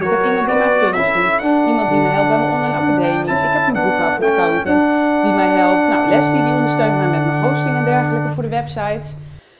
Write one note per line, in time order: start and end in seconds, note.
0.00 0.47 F#3
0.00 0.95 F#4
0.00 0.48 A#4
0.00 0.47 C#5
0.47 0.94 B3
0.47 0.94 B4
0.47 0.93 D5
0.93 1.41 C#4
0.93 1.42 E4
0.93 8.39 A4
0.93 1.39 E5
1.39 1.87 D4
1.39 3.27 D4
1.39 3.01 F#5
1.87 2.79 D3
2.79 3.26 D4
3.02 3.25 G5
3.27 3.76 C#4
3.27 3.74 E4
3.27 3.73 A5
3.74 4.18 B3
3.74 4.20 D4
3.74 4.20 F#5
4.18 4.64 A3
4.18 4.67 C#4
4.18 4.65 G5
4.65 6.05 D4
4.65 8.39 D4
4.65 8.37 F#5
6.05 8.38 D3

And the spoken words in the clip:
Ik heb iemand die mijn funnels doet. Iemand die me helpt bij mijn online academies. Ik heb een boekhouder, een accountant die mij helpt. Nou, Leslie die ondersteunt mij met mijn hosting en dergelijke voor de websites.